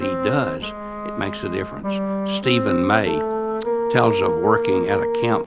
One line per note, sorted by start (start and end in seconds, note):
0.00 0.59 C4
0.61 1.82 G#3
1.82 2.42 G3
2.42 3.03 C4
3.04 3.63 A3
3.63 5.44 A#3